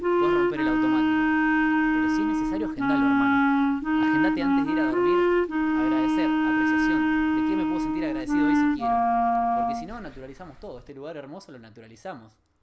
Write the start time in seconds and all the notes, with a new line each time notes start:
0.00 F4
0.53 D#4
2.77 C#4
3.81 D#4
4.36 C#4
4.64 D#4
4.91 F4
5.47 D#4
8.25 D4
8.77 A#3